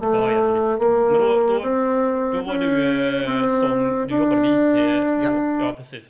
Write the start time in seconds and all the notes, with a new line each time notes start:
0.00 A3
0.78 A#3
1.61 C4
2.46 C#4
3.25 C4
4.09 D4